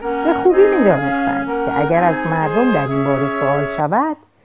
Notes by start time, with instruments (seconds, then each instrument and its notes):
0.00 bassoon A#3, clarinet C#4, oboe A#4, flute F#5
0.48 bassoon C4, clarinet D#4, oboe G#4, flute D#5
0.96 clarinet C#4, bassoon C#4, flute F5
1.45 bassoon A#3, oboe A#4, flute F#5
1.91 bassoon C4, clarinet D#4, oboe G#4, flute G#5
2.39 bassoon G#3, clarinet G#4, oboe C5
2.87 bassoon C#4, oboe C#5, flute E5